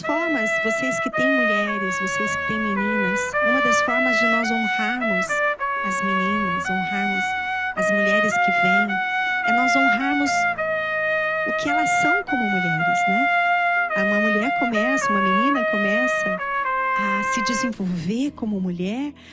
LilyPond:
\new Staff \with { instrumentName = "trumpet" } { \time 4/4 \tempo 4 = 108 e''2 dis''4 cis''4~ | cis''4 b'4 d''4 e''4 | fis''4 e''8 d''8 cis''2 | fis''2 dis''4 f''4 |
fis''4 f''4 fis''8 f''8 dis''4~ | dis''4 f''4 fis''4 f''4~ | f''4 dis''4 f''8 dis''8 cis''4 | dis''4. cis''8 c''2 | }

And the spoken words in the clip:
formas, vocês que têm mulheres, vocês que têm meninas, uma das formas de nós honrarmos as meninas, honrarmos as mulheres que vêm, é nós honrarmos o que elas são como mulheres, né? Uma mulher começa, uma menina começa a se desenvolver como mulher